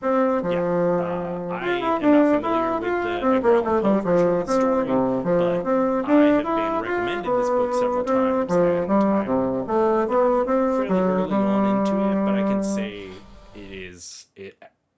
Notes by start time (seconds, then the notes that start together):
0.02 C4
0.42 F3
1.61 F4
1.80 E4
2.01 D4
2.42 E4
2.81 F4
3.21 C4
3.42 A#3
3.64 A3
3.81 G3
4.04 F3
4.46 C4
4.85 C3
5.23 F3
5.63 C4
6.07 D4
6.43 E4
6.85 F4
7.23 B3
8.05 C4
8.48 F3
8.87 G3
9.24 C3
9.67 A3
10.07 B3
10.45 C4
10.88 F#3
11.29 G3